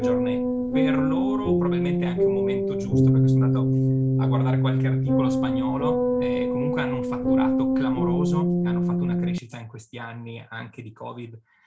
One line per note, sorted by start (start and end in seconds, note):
0.00 0.72 B3
0.72 1.44 C4
1.45 2.16 F3
2.16 2.88 G3
2.91 5.07 C3
5.07 5.79 C4
5.79 7.24 B3
7.24 7.96 C4
7.96 9.38 F3